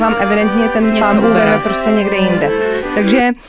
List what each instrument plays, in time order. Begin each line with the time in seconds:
0.00 cello A#3 A#4, viola D5, clarinet F5
0.20 cello G#4
0.38 cello B3 G4, clarinet G5
0.80 cello C4, viola C5, clarinet E5
1.20 viola D5, clarinet F5
1.39 cello B3
1.62 cello C4, clarinet E5
1.83 viola C5
2.00 cello G3, clarinet D5
2.23 viola B4
2.31 cello F4
2.38 cello A3 E4, viola A4, clarinet C5
2.63 cello F#4
2.82 cello B3 G4, viola D4, clarinet B4
3.02 cello C#4, viola E4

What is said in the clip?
vám evidentně ten pambu veme prostě někde jinde. Takže